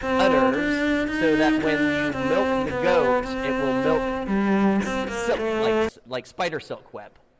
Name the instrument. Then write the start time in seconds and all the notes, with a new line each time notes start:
cello
0.01 C4
0.54 D4
1.07 D#4
1.63 D4
2.12 C4
2.70 B3
3.23 C4
4.27 G3
4.85 C4
5.07 A#3
5.37 A3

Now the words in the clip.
udders, so that when you milk the goat, it will milk silk, like, like spider silk web,